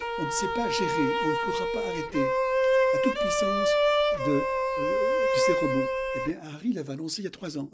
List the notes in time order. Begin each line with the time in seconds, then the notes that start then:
0.00 A#4
2.13 C5
3.15 D5
4.18 C5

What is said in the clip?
On ne sait pas gérer, on ne pourra pas arrêter la toute puissance de, euh, de ces robots. Eh bien, Harry l'avait annoncé il y a trois ans.